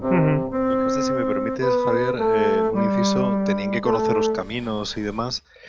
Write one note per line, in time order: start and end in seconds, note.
0.00 0.50 C3
0.50 1.59 C4
1.59 2.14 B3
2.18 2.73 A3
2.73 3.83 G3
3.83 4.38 A3